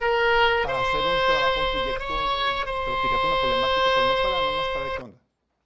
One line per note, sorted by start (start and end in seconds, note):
0.01 0.67 A#4
0.67 1.99 C5
1.99 2.66 C#5
2.66 4.99 C5